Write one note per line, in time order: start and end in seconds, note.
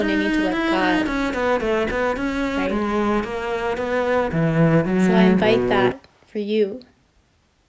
0.00 0.52 D#4
0.52 0.79 E4
0.79 1.06 D#4
1.06 1.33 C#4
1.33 1.60 B3
1.60 1.87 A3
1.90 2.16 B3
2.16 2.70 C#4
2.70 3.23 G#3
3.23 3.77 A#3
3.77 4.31 B3
4.32 4.85 E3
4.85 5.39 F#3
5.40 5.92 B2